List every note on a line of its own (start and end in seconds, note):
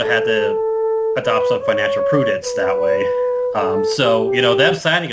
0.00 1.20 A4
1.22 1.60 B4
1.60 2.40 C#5
2.42 3.58 B4
3.58 3.98 A4
4.01 4.78 G4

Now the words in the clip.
of had to adopt some financial prudence that way. Um, so, you know, them signing